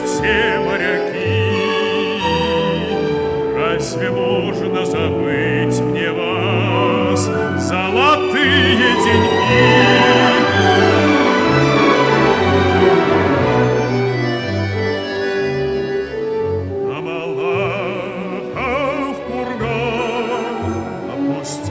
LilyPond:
\new Staff \with { instrumentName = "horn" } { \time 4/4 \tempo 4 = 108 a'4. gis'8 a'2 | b'4 a'2 b'4 | a'1 | b'4 a'8 e'8 fis'2 |
a'4 b'2 a'4~ | a'2~ a'8 g'4. | a'4 g'8 f'8 e'8 a'8 g'4~ | g'4 a'4 g'8 fis'8 g'4 | }